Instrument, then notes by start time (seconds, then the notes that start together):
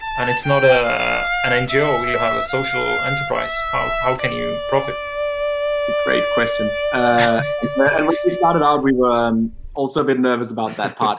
violin
0.00 A5
0.42 G5
0.83 F5
1.68 E5
2.47 F5
3.34 E5
4.18 D5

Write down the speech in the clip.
and it's not a an NGO? You have a social enterprise. How how can you profit? It's a great question. Uh, and when we started out, we were um, also a bit nervous about that part